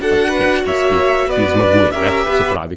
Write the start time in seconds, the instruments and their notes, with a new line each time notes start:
0.00 cello D4, viola F#4, violin A4 F#5
0.28 violin B4
0.64 cello A#3, violin C#5 E5
1.26 cello B3, violin B4 D5
1.63 cello D4
1.91 cello C#4, viola G4, violin A#4 E5
2.25 cello B3, violin B4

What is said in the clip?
pač cash tiski, ki zmaguje, ne? se pravi,